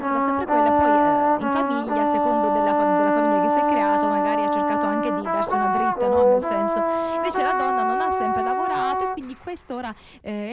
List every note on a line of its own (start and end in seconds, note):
0.00 0.47 C#4
0.48 1.40 D4
1.40 1.86 C#4
1.89 5.24 D4
5.24 5.47 E4
5.49 5.96 F#4
5.96 6.41 B3
6.41 7.34 E4
7.34 9.20 F#4